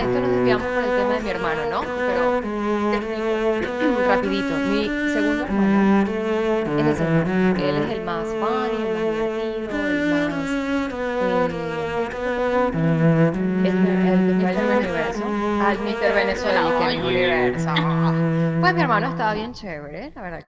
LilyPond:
\new Staff \with { instrumentName = "cello" } { \time 4/4 \tempo 4 = 99 b,4 b4 ais4 b4 | gis4 a4 b4 cis'4 | d'4 g4 a4 d8 e8 | fis8 d8 a2. |
d'4 cis'4 b4 ais4 | b4 e4 fis2 | b8 ais8 gis4 ais4 b4 | b,4 e2. | }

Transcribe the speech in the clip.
esto nos desviamos por el tema Ay, de mi sí, hermano, ¿no? Pero. Te explico, rapidito. Mi segundo hermano, él es el mal, él es el más funny, el más divertido, el más, eh, Este porque fue el, mi, el, el, Mr. mi- el que fue el Venezuela. Universo. El Mr. Mr. Venezuela, que Venezuela, Miss oye. Universo. Pues mi hermano estaba bien chévere, la verdad